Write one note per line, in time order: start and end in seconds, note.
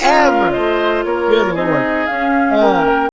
0.00 0.54 C#4
0.00 1.55 F4
0.00 0.23 G#4
0.00 0.51 F5
0.23 0.49 A#4
0.51 1.04 A3
0.51 1.05 C5
0.51 1.03 D#5
1.04 1.55 A#3
1.04 1.54 A#4
1.04 1.55 C#5
1.54 2.06 C4
1.54 2.08 D#4
1.54 2.57 G#4
1.54 2.06 D#5
2.06 3.09 C#4
2.06 2.60 C#4
2.06 2.58 F5
2.60 3.09 A#3
2.60 3.09 A#4
2.60 3.09 G5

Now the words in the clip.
Forever. Good lord. Uh,